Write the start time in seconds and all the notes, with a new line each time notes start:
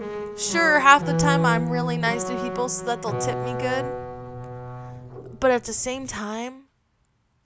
0.00 G#3
0.50 F#3
1.01 E3
2.07 F#3
3.09 B2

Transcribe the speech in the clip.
sure, half the time I'm really nice to people so that they'll tip me good. But at the same time,